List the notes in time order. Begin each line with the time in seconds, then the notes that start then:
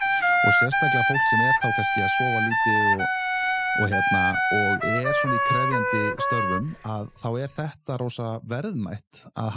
0.00 G5
0.21 F5
0.71 G5
1.14 A5
1.60 G5
2.50 A5
2.98 F#5
3.91 G5
4.33 F#5
4.80 E5
5.04 D5
5.25 C#5
5.71 B4
6.18 C#5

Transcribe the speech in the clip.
og sérstaklega fólk sem er þá kannski að sofa lítið og, og, hérna, og er svona í krefjandi störfum að þá er þetta rosa verðmætt að